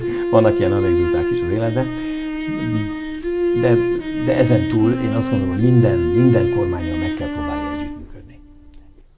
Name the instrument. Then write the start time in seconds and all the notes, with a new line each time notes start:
viola
0.00 F4
1.61 D#4
3.23 F4
4.00 D#4
4.78 C4
5.59 F4
6.78 D#4
7.19 D4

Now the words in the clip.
vannak ilyen anekdoták is az életben. De, de ezen túl én azt gondolom, hogy minden, minden kormányjal meg kell próbálni együttműködni.